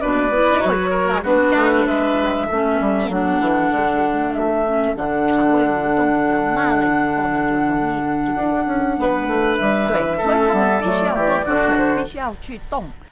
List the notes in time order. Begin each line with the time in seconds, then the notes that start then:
0.00 B2 D4 B4 D5
0.30 B3 E4
0.58 F#3 F#4 C#5
0.90 A#4
1.23 B3 D4 F#4 B4
1.55 A3
1.86 G#3 B4 E5
2.46 A3 C#4 A4
2.80 G3
3.09 F#3 D4 F#5
3.39 E3
3.70 D3
4.33 A3 E5
4.66 C#4
4.94 D3 D4 F#5
8.34 D4
8.66 C#4
8.99 B3 B4
9.27 A3
9.56 G3 E5
9.91 E3
10.17 A3 C#4 A4
10.49 G3 B3
10.80 F#3 A3 D5
11.14 E3 G4
11.45 D3 D4 F#4
11.77 C5